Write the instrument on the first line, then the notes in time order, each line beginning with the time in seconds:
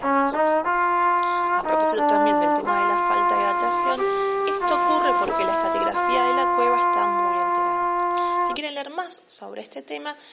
trombone
0.02 C#4
0.33 D#4
0.64 F4
1.64 D#4
1.97 D4
2.66 F4
3.97 G4
4.60 F4
5.28 E4
5.93 F4